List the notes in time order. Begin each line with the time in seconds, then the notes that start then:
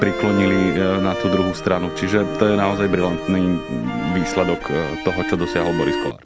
0.00 A3 F4 C5 F5
0.76 A#3 A#4 D5
1.54 D#3 G4 D#5
3.82 A#3 D4 F5
4.60 D#4 G5
5.35 D4 F4 A#5